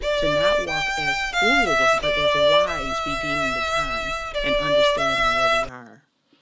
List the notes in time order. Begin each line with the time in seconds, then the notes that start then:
0.02 D5
0.67 G5
1.32 F5
1.65 E5
2.02 D5
2.67 E5
4.34 D5
4.97 E5